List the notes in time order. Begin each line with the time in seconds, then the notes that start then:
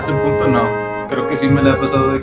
0.00 G#3 D#4 G#4 C5
1.09 A#3 C#4 C#5
1.61 G4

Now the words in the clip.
ese punto no creo que sí me le ha pasado de